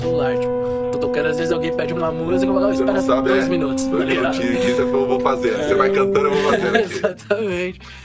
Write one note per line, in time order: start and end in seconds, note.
0.00 2.26 B3
2.28 4.52 C4
4.52 5.65 B3
5.68 6.81 G3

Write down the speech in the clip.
celular, tipo, tô tocando, às vezes alguém pede uma música, eu falo, ó, Você espera sabe, dois é, minutos, tá Dois ligado? minutinhos aqui, você falou, vou fazer. Você vai cantando, eu vou aqui. Exatamente.